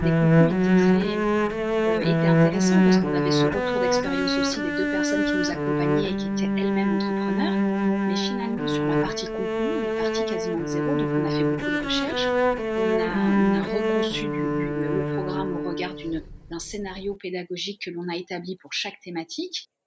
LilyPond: \new Staff \with { instrumentName = "cello" } { \time 4/4 \tempo 4 = 119 e4 fis4 gis4 a4 | e4 fis4 d4 b4 | cis'4 d'2 d4 | g1~ |
g4 d4 a2~ | a4 d2 d'8 cis'8 | b4 a4 g4 a4 | d1 | }